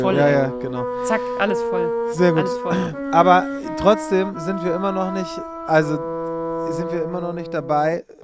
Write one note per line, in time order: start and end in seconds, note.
0.01 0.73 B2
0.73 1.45 B3
1.45 2.15 A#3
2.15 2.87 B3
2.91 3.62 C#4
3.62 4.33 D#4
4.33 5.77 E4
5.77 7.94 E3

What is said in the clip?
voll. Ja, ey. ja, genau. Zack, alles voll. Sehr gut. Alles voll. Aber trotzdem sind wir immer noch nicht, also sind wir immer noch nicht dabei,